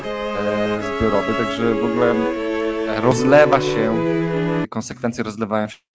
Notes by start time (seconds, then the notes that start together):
0.00 G#3 G#4 C5 D#5
0.79 C#4 C#5 E5
1.57 E4 G#4 C#5
1.96 B3
2.34 A3 A4
3.13 D3 F#4 B4
3.89 E3 E4 G#4
4.32 D4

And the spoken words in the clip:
e, zbiorowy, także w ogóle rozlewa się, te konsekwencje rozlewają się